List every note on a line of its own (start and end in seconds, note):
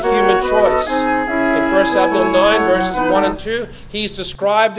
0.00 0.40 A#3
0.00 0.83 F#4
0.00 0.43 C#5
0.00 0.44 F#5
0.40 0.81 B3
0.40 0.63 B4
0.40 0.86 D#5
0.63 0.84 A4
0.84 1.27 C4
0.84 1.26 D#4
0.84 2.10 G#4
0.84 1.27 G#5
1.27 1.89 C#4
1.27 2.92 E4
1.27 1.68 E5
1.68 2.51 G#5
1.89 2.09 B3
2.09 2.30 A3
2.09 2.93 C#5
2.31 2.50 G#3
2.50 2.71 A3
2.50 3.34 F#5
2.72 2.93 F#3
2.92 3.14 B3
2.92 3.34 D#4
2.92 3.13 B4
3.13 3.35 G#3
3.13 3.34 A4